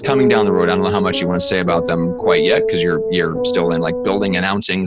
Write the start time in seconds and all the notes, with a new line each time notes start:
0.02 G#3
1.11 C#4
1.67 B3
2.20 A3
3.33 B3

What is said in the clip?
coming down the road. I don't know how much you want to say about them quite yet because you're you're still in like building, announcing